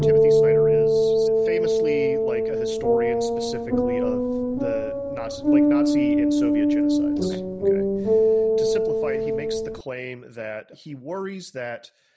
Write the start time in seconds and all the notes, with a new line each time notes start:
0.00 A3
2.82 A#3
3.70 B3
4.57 C#4
5.43 D4
7.19 F#3
7.60 G3
8.04 A3